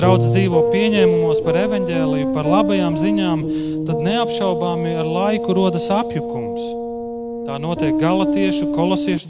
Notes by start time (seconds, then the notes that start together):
0.00 A#2
0.51 A#3
0.94 A3
1.44 B3
1.92 C4
2.43 D4
2.91 D#4
3.40 D#3
3.87 A#3
7.76 D#4
8.20 D4